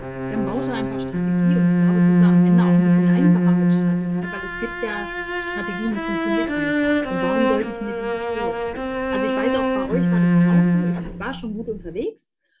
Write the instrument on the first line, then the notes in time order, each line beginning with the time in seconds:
cello
0.00 C3
1.12 F3
4.22 F4
5.94 E4
6.47 D4
7.04 C4
7.62 A#3
8.75 C4
9.90 F3